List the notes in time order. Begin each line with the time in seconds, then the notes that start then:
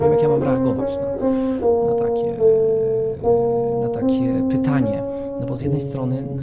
0.00 A#3
0.40 C4
0.79 C#4
1.20 C4
1.61 A#3
2.37 A3
3.23 A#3
4.00 C4
4.80 C#4
5.62 C#3